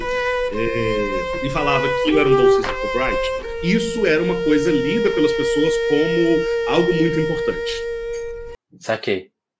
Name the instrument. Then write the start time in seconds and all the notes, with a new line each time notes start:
viola
0.00 B4
0.53 C5
1.56 B4
2.10 G4
2.62 C5
3.43 A#4